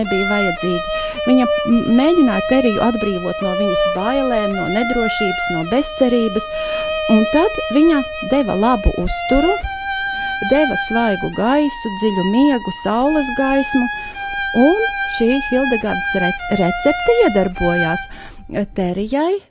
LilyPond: \new Staff \with { instrumentName = "violin" } { \time 4/4 \tempo 4 = 106 f''4 dis''4 d''4 dis''4~ | dis''2 d''4 dis''4 | f''2 dis''2~ | dis''1 |
f''4 g''2. | ais''2. gis''4~ | gis''4 g''2 gis''4 | g''4 f''2 g''4 | }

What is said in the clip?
nebija vajadzīgi. Viņa mēģināja teriju atbrīvot no viņas bailēm, no nedrošības, no bezcerības, un tad viņa deva labu uzturu, deva svaigu gaisu, dziļu miegu, saules gaismu. Un šī Hildegardas rec recepte iedarbojās Terijai.